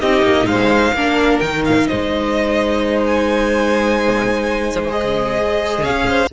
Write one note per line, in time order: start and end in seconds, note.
0.00 0.22 C4
0.00 0.94 D#4
0.00 0.47 G4
0.00 0.46 D#5
0.22 0.45 A#3
0.46 0.92 G#3
0.46 0.94 C5
0.46 1.39 F5
0.93 1.39 A#3
0.93 1.43 D4
0.93 1.87 A#4
1.39 1.87 D#3
1.39 4.89 D#4
1.39 1.62 G5
1.64 1.87 F5
1.87 5.83 G#3
1.87 5.82 C5
1.87 3.03 D#5
3.06 4.91 G#5
4.89 6.27 G#4
4.89 5.84 D#5
5.82 6.27 C#4
5.82 6.06 C#5
5.82 6.27 F5
6.07 6.27 C5